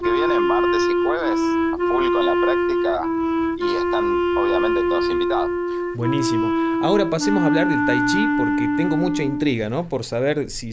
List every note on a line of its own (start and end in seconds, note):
0.00 1.19 F4
1.19 1.76 E4
1.76 2.96 F4
2.98 3.58 E4
3.58 5.98 F4
6.00 7.16 E4
7.16 9.56 D4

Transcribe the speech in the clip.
que viene, martes y jueves, a full con la práctica y están obviamente todos invitados. Buenísimo. Ahora pasemos a hablar del tai chi porque tengo mucha intriga, ¿no? Por saber si,